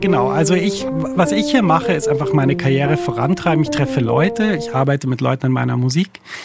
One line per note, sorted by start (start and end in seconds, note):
0.00 0.79 G3
0.79 1.19 C4
1.23 1.63 D4
1.63 1.81 C4
1.81 2.00 A#3
2.00 2.20 A3
2.22 2.41 G3
2.41 2.81 F3
2.84 3.43 F4
3.43 3.64 E4
3.65 3.83 D4
3.83 4.04 C4
4.06 4.84 A#3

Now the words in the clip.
genau. Also ich, was ich hier mache, ist einfach meine Karriere vorantreiben. Ich treffe Leute, ich arbeite mit Leuten in meiner Musik,